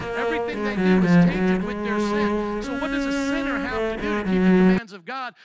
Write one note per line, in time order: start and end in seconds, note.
0.00 0.52 A#3
0.54 0.76 G#3
0.76 1.02 F#3
1.02 1.28 F3
1.33 1.60 F#3
1.60 2.63 G#3
2.63 3.69 C#4
3.70 3.96 A3
4.00 4.25 G#3
4.25 4.78 F#3